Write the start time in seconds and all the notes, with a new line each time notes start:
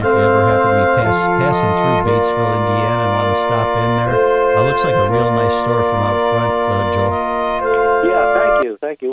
0.00 A3 C4 C5 F5
1.03 F3 F4 A4
1.50 D#5
2.02 A#3 A#4 D5
4.06 A3 C5
5.07 A#3 A#4 D5
7.10 D#5
7.60 A3 C5 F5
8.14 D5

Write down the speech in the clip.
If you ever happen to be pass, passing through Batesville, Indiana, and want to stop in there, uh, looks like a real nice store from out front, uh, Joel. Yeah, thank you, thank you.